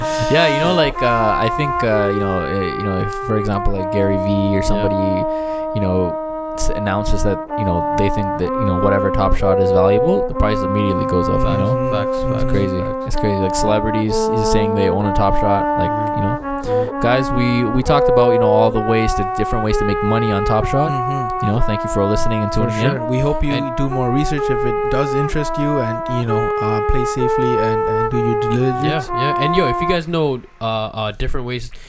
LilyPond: \new Staff \with { instrumentName = "trombone" } { \time 4/4 \tempo 4 = 64 dis'4 f'4 g'4.~ g'16 f'16 | dis'1 | d'4 c'4 b4 c'4~ | c'2 d'4 a4 |
d'4. cis'16 b16 cis'4 b4 | fis'4 gis'4 fis'4 e'4~ | e'8 dis'8 e'8 fis'8 gis'4 e'4 | gis'4 a'4 gis'8 fis'8 f'4 | }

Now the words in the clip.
yeah you know like uh i think uh you know uh, you know if for example like gary vee or somebody you know s- announces that you know they think that you know whatever top shot is valuable the price immediately goes up Facts, you know Mhm. facts, facts. it's crazy facts. it's crazy like celebrities is saying they own a top shot like Mhm. you know Mhm. guys we we talked about you know all the ways to different ways to make money on top shot Mhm. you know thank you for listening and For tuning sure. in We hope you And- do more research if it does interest you, and you know, uh, play safely and and do your Yeah, diligence. yeah, and yo, if you guys know uh, uh, different ways